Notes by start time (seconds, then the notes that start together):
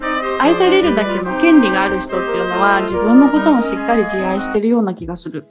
0.00 C4 D#4 D5 D#5
0.21 G4 C5
0.41 F3 G#4 D5
0.63 D4
0.81 G3 G4 B4
1.05 F4
1.23 C3 D#4 G4 C5
2.07 C4 G4 C5 D#5
2.26 A#3
2.48 A3 F4
2.91 A#3 A#4 D5
3.12 G#3
3.33 G3 D#4 D#5
3.55 D#3 C#4
3.74 G#3 G#4
3.98 A#3
4.16 G#2 C4
4.36 F#4